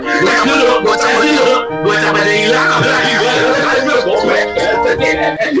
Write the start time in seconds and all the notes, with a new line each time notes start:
0.00 D4 F4 A#4 F5
0.44 D#4 G5
0.82 A#3 D4 F5
1.68 D#3 D#4 G5
3.31 D#4
3.52 D4
3.73 C4 C5
3.93 A#3
4.12 G#3 F5
4.54 A#3 D4 A#4
4.97 D#3 D#4 G5
5.15 D4